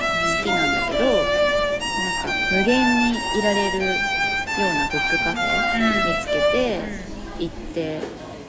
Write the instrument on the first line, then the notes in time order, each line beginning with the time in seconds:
violin
0.00 E5
0.45 F5
0.91 D5
1.80 A#5
2.26 G5
2.67 A5
3.13 A#5
3.79 G5
4.46 A5
4.90 G5
5.35 F5
5.79 E5
6.26 D5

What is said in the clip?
好きなんだけどなんか無限にいられるようなブックカフェうん。見つけて行って、